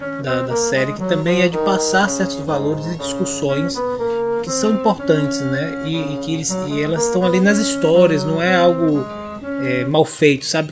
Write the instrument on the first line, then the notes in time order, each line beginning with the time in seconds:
bassoon
0.00 C#4
0.27 C4
0.49 A#3
0.74 G#3
0.98 F#3
1.25 F3
1.51 D#3
2.00 C#3
2.46 G#2
2.97 C#3
3.46 C#4
3.74 B3
3.98 A#3
4.45 C4
4.97 C#4
5.91 C#3
6.48 F#3
6.68 G#3
6.94 A#3
7.19 B3
7.43 C#4
7.93 F#3
8.45 C4
8.92 G#3
9.41 C#4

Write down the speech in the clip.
da, da série, que também é de passar certos valores e discussões que são importantes, né? E, e que eles, e elas estão ali nas histórias, não é algo é, mal feito, sabe?